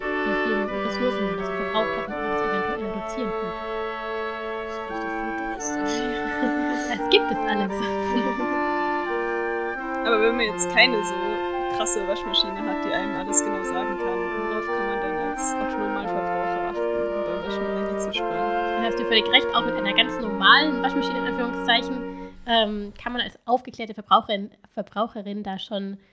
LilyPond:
<<
  \new Staff \with { instrumentName = "flute" } { \time 4/4 \tempo 4 = 86 d''2 e''4 fis''4 | e''2. g''4 | fis''2 g''4 ais''4 | a''4 g''2 a''4~ |
a''8 g''8 a''2.~ | a''4 g''2 f''4 | d''4 dis''4 f''4 cis''4 | c''4 ais'2. | }
  \new Staff \with { instrumentName = "oboe" } { \time 4/4 a'4 b'4 cis''4 d''4 | cis''1 | a'2 ais'8 c''8 d''4~ | d''2 c''2~ |
c''2 e''4 a'4 | d''2 c''8 ais'8 a'4 | ais'2 c''4. ais'8~ | ais'8 a'8 ais'2. | }
  \new Staff \with { instrumentName = "clarinet" } { \time 4/4 fis'4 g'2 a'4~ | a'2. e'4 | d'2. g'4 | f'2 e'4 f'4~ |
f'2 e'4 f'4~ | f'4. dis'16 d'16 dis'4 f'4~ | f'4 g'4 f'2 | dis'4 cis'2. | }
  \new Staff \with { instrumentName = "bassoon" } { \time 4/4 d'4 g4 fis8 e8 d4 | a1 | d4 d'4 ais8 a8 g4 | d'4 ais4 c'4 f4 |
f'4. e'8 d'8 cis'8 d'8 c'8 | ais8 a8 ais4 c'4 f4 | ais8 gis8 g4 a4 ais4 | f4 fis2. | }
>>